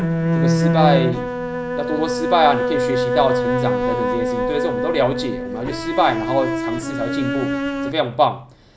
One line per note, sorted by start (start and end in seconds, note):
0.00 1.13 E3
1.13 5.66 B3
5.69 6.82 E4
6.82 7.92 C#4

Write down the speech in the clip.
这个失败要多多失败啊，你可以学习到成长等等这些事情。对，这我们都了解，我们要去失败，然后尝试才会进步，这非常棒。